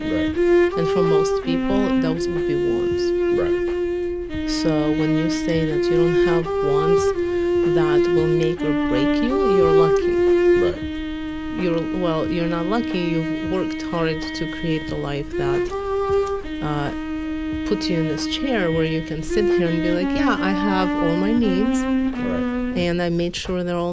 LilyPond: \new Staff \with { instrumentName = "viola" } { \time 4/4 \tempo 4 = 84 dis'8 f'8 g'4 c'4 f'4~ | f'2 dis'2 | f'4 g'4 f'2 | d'4 g'4 f'4 dis'4~ |
dis'1~ | dis'4. f'8 g'4 dis'4~ | dis'2. f'8 dis'8 | cis'8 d'4. c'4 b4 | }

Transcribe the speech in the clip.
Right. And for most people those would be wants. Right so when you say that you don't have wants that will make or break you you're lucky right you're well, you're not lucky. You've worked hard to create the life that uh, put you in this chair where you can sit here and be like, yeah, I have all my needs, Right. and I made sure they're all